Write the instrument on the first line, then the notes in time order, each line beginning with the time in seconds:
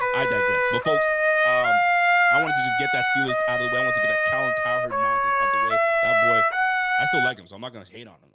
trumpet
0.00 B4
0.84 D#5
1.63 F5
2.45 F#5
3.27 D#5
4.90 C#5
5.70 E5
6.51 F#5